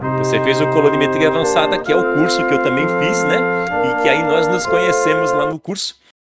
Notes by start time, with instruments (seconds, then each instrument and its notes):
0.00 tuba C3, trombone D#4, horn G4, trumpet C5
0.92 tuba C4
1.39 tuba A#3, trombone D4
1.84 tuba A3, trombone C4, horn F4, trumpet F5
2.77 tuba F3, horn A4
3.69 tuba A#3, trombone D4, horn A#4
4.63 tuba A3, trombone F4, horn C5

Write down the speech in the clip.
Você fez o colorimetria avançada, que é o curso que eu também fiz, né? E que aí nós nos conhecemos lá no curso.